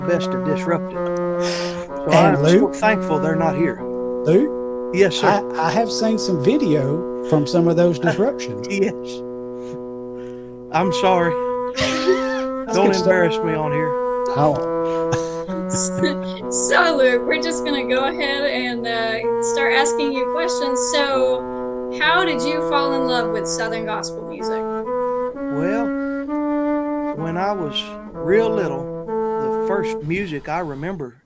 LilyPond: \new Staff \with { instrumentName = "bassoon" } { \time 4/4 \tempo 4 = 64 fis4 f4 cis4 fis4 | b,1~ | b,2.~ b,8 b8~ | b8 c'4 a4 b4 e8~ |
e8 fis4 b,2~ b,8~ | b,8 ais4 b4 b,4 e8~ | e2 a8 b8 cis'4 | d'4 gis4 e4 a4 | }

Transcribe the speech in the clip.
best to disrupt it. So and I'm Luke, so thankful they're not here. Luke, yes, sir. I, I have seen some video from some of those disruptions. yes. I'm sorry. Don't embarrass stuff. me on here. Oh. So, Luke, we're just going to go ahead and uh, start asking you questions. So, how did you fall in love with Southern gospel music? Well, when I was real little, the first music I remember